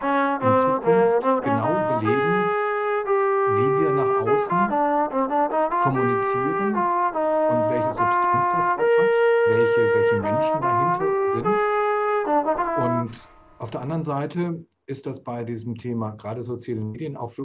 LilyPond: \new Staff \with { instrumentName = "trombone" } { \time 4/4 \tempo 4 = 147 cis'4 c'4 ais4 c'8 cis'8 | dis'4 gis'2~ gis'8 g'8~ | g'2~ g'8 gis'8 f'8 d'8~ | d'8 c'8 d'8 dis'8 f'8 g'4.~ |
g'8 f'4 dis'2 f'8~ | f'4. ais'2~ ais'8~ | ais'4 dis'4 f'4 g'4 | gis'2 d'8 dis'16 f'16 e'4 | }